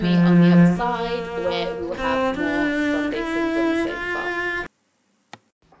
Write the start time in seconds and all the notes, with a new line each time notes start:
0.01 F3
0.75 A#3
1.97 C4
2.34 D4
3.14 E4
3.88 F4